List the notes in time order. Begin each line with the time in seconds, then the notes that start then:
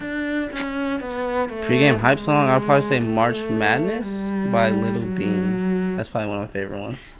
0.00 D4
0.52 C#4
1.00 B3
1.49 A3
2.00 G#3
3.01 A3
4.01 G3
5.00 F#3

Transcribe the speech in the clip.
pregame hype song. I'd probably say "March Madness" by Little Bean. That's probably one of my favorite ones.